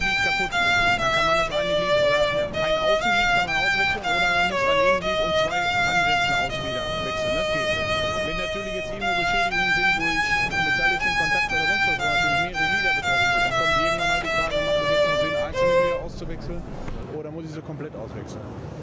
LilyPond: \new Staff \with { instrumentName = "violin" } { \time 4/4 \tempo 4 = 120 g''4 f''4 e''4 d''4~ | d''4 dis''4 f''4 g''4 | f''4 cis''4 dis''4 f''4~ | f''4 dis''2.~ |
dis''2 f''4 g''4 | gis''4 g''4 gis''4 g''4 | f''4 g''4 f''4 e''4 | f''8 e''8 d''2 c''4 | }